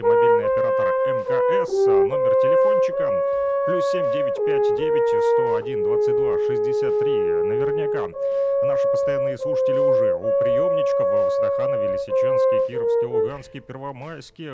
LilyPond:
\new Staff \with { instrumentName = "horn" } { \time 4/4 \tempo 4 = 144 ais'4 c''2 b'4 | g'4 c''2 cis''4~ | cis''2~ cis''8 gis'4 ais'8~ | ais'4. gis'2~ gis'8~ |
gis'2.~ gis'8 cis''8~ | cis''2~ cis''8 c''4.~ | c''8 cis''2.~ cis''8~ | cis''4 c''4. ais'4 a'8 | }